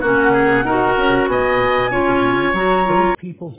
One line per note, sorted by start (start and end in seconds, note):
0.00 0.64 A#3
0.00 0.66 C#4
0.00 0.32 F#4
0.00 1.26 F#5
0.32 0.64 G#4
0.64 0.95 D#4
0.64 1.91 F#4
0.64 1.28 A#4
0.97 1.27 C#4
1.27 1.90 B3
1.27 1.90 D#5
1.27 2.53 G#5
1.90 2.53 C#4
1.90 2.54 F4
1.90 3.15 C#5
2.53 3.15 F#3
2.53 2.85 F#4
2.53 3.15 A#5
2.85 3.15 F4